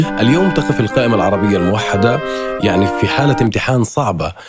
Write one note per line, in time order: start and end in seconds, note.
0.00 0.87 G3
0.00 0.87 D4
0.00 0.88 B4
0.00 1.75 G5
0.87 1.10 C4
0.87 1.05 D#4
0.87 1.32 C5
1.05 1.30 D4
1.05 1.27 F4
1.30 1.52 D#4
1.30 1.74 G4
1.30 1.52 A#4
1.52 1.73 C4
1.52 1.73 D#5
1.73 1.95 G#3
1.73 2.18 G#4
1.73 2.61 C5
1.73 2.16 F5
1.96 2.18 A#3
2.16 2.62 C4
2.16 2.61 G4
2.16 2.60 D#5
2.60 3.04 D4
2.60 3.05 F4
2.60 3.47 A#4
2.60 3.03 F5
3.04 3.47 D#4
3.04 3.26 D#4
3.04 3.47 G5
3.26 3.47 D4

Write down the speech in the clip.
اليوم تقف القائمة العربية الموحدة يعني في حالة امتحان صعبة